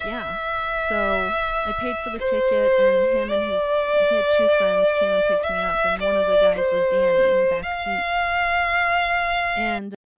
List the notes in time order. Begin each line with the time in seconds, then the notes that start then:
0.00 E5
2.20 C5
3.28 D5
5.43 E5
6.00 D5
6.56 C5
7.62 F5